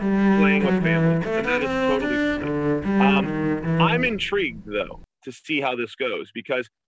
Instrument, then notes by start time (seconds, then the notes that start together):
cello
0.00 G3
0.62 F#3
0.81 E3
1.24 A3
1.44 B3
1.61 C4
2.00 D4
2.42 D3
2.84 G3
3.23 D#3
3.63 E3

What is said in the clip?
playing with family, and that is totally fine. Um, I'm intrigued though to see how this goes because